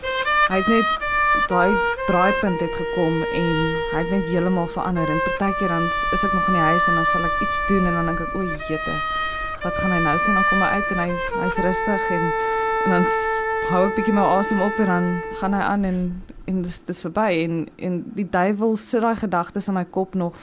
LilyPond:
\new Staff \with { instrumentName = "oboe" } { \time 4/4 \tempo 4 = 122 c''8 d''8 dis''4 d''4 ais'4 | c''4 ais'2.~ | ais'2 c''4 d''4~ | d''1~ |
d''4. dis''2 d''8~ | d''2~ d''8 c''8 ais'8 a'8~ | a'1~ | a'1 | }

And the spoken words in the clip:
hy het net daai draaipunt het gekom en hy het net heeltemal verander. En partykeer dan is ek nog in die huis en dan sal ek iets doen en dan dink ek o, jete wat gaan hy nou sê dan kom hy uit en hy hy's rustig en en dan hou ek bietjie my asem op en dan gaan hy aan en en dis dis verby en en die duiwel sit daai gedagtes in my kop nog